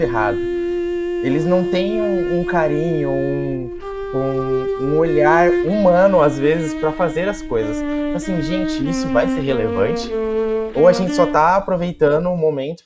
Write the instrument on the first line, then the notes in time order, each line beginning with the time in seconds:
viola
0.00 F4
3.81 G4
5.04 F4
5.68 D#4
7.60 D4
8.22 D#4
8.84 C4
9.47 A#3
10.09 A3
10.76 A#3
11.07 D4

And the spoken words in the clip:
errado. Eles não têm um, um carinho, um, um, um, olhar humano, às vezes, para fazer as coisas. Assim, gente, isso vai ser relevante? Ou a gente só está aproveitando o momento